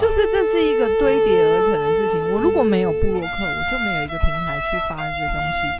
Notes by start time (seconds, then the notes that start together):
0.00 A4
3.21 F5
4.08 E5
4.98 F5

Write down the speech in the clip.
就是这是一个堆叠而成的事情。我如果没有布洛克，我就没有一个平台去发这些东西。